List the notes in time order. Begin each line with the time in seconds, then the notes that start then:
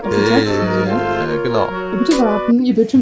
0.00 A#3 F4 A#4 C#5
0.44 C4 F#4 A4 D#5
0.65 A#3 A#4
0.84 A3 F4 C5 F5
1.25 A#3 A#4 C#5
1.68 F#3 F#4
2.09 B3 B4 D5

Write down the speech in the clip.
Äh, ja, genau. Ja, bitte warten, ihr Bildschirm.